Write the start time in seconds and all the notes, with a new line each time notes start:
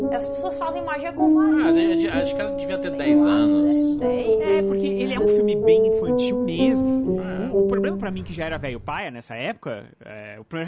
0.00 C#4
1.17 D#4
1.63 E4
2.13 C#4
3.04 D4
4.00 B3
4.23 A3
4.44 G3
5.17 G#3
5.62 A3
6.06 B3
6.58 C4
7.06 F#3
7.52 G3